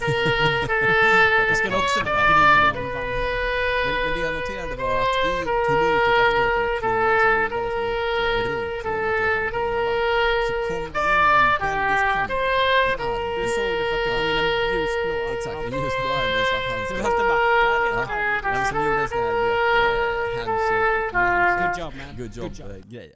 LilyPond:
\new Staff \with { instrumentName = "oboe" } { \time 4/4 \tempo 4 = 88 ais'4 a'4. cis''8 d''4 | b'2. c''4 | ais'2 a'4 ais'4~ | ais'4 a'4 ais'2 |
d''4 g'4 c''4 ais'4~ | ais'2. c''4~ | c''4 ais'4. gis'8 g'8 a'8 | ais'2 a'4 f'4 | }